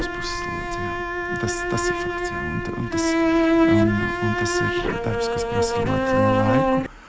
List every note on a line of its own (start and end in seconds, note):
0.00 2.92 F4
2.92 3.86 E4
3.86 4.85 F4
4.90 5.87 A#3
5.87 6.85 C4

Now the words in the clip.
uz puslodzi. Jā. Tas, tas ir fakts, jā, un, un, tas, un, un tas ir darbs, kas prasa ļoti lielu laiku,